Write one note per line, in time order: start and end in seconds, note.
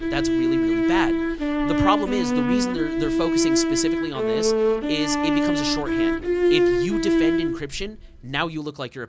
0.00 1.38 E4
1.38 2.06 D4
2.06 2.75 B3
2.75 4.13 E4
4.15 4.82 A3
4.82 5.85 D4
5.85 6.20 E4
6.23 6.90 F4
6.90 7.59 E4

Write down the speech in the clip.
That's really really bad the problem is the reason they're they're focusing specifically on this is it becomes a shorthand if you defend encryption, now you look like you're a